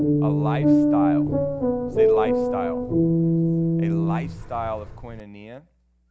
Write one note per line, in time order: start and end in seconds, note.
0.00 0.61 D3
0.61 1.25 D4
1.31 1.60 C#4
1.60 1.93 B3
1.95 2.24 A3
2.24 2.89 B3
2.90 4.19 E3